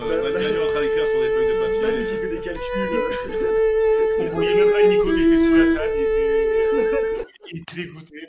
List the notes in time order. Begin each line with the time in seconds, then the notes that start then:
0.00 A4
2.55 B4
3.29 A4
4.34 G#4
5.06 E4
5.78 A4